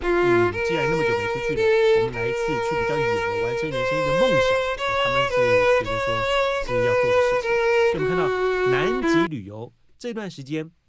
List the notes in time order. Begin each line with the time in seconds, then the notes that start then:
0.02 F4
0.52 A#4
1.55 A4
2.12 A#4
3.71 C5
4.77 C#5
5.30 B4
5.84 C#5
6.67 B4
7.42 A#4
7.98 F#4
9.02 E4